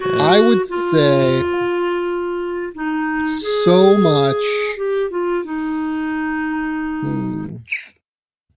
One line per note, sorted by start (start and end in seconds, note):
0.00 0.65 F#4
0.68 2.73 F4
2.74 3.41 D#4
3.41 4.76 G#4
4.76 5.10 G4
5.10 5.44 F4
5.44 7.48 D#4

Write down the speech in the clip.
Yeah. I would say so much. Hmm.